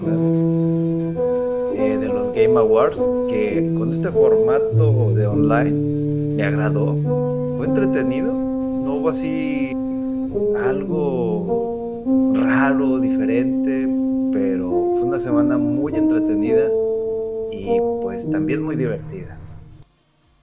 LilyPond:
\new Staff \with { instrumentName = "tuba" } { \time 4/4 \tempo 4 = 102 e2 b4 c'8 b8 | a4 b4 e4 a4 | a,4 d2. | b4 c'2.~ |
c'4. gis8 g8 f4 ais8~ | ais8 c'2.~ c'8~ | c'4 f'4 d'4 dis'4 | a2 ais4 dis4 | }